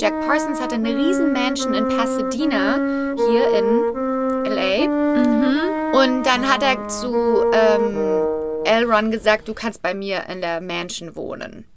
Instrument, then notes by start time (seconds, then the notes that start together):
bassoon
0.00 D#4
0.81 C#4
1.57 C4
2.37 C#4
3.16 A#3
3.93 C4
4.77 D4
5.53 D#4
6.34 G#3
7.10 A#3
7.92 D#3